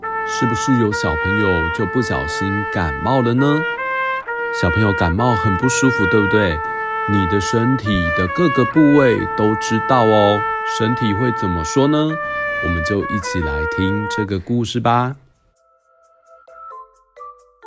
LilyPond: \new Staff \with { instrumentName = "trumpet" } { \time 4/4 \tempo 4 = 134 a'2 ais'2 | a'2.~ a'8 ais'8~ | ais'8 c''4 ais'2 a'8~ | a'8 ais'2 a'4.~ |
a'4. d''4 cis''4 b'8~ | b'8 a'2.~ a'8~ | a'2. d''4~ | d''4 cis''8 b'8 ais'2 | }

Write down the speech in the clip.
是不是有小朋友就不小心感冒了呢？小朋友感冒很不舒服，对不对？你的身体的各个部位都知道哦。身体会怎么说呢？我们就一起来听这个故事吧。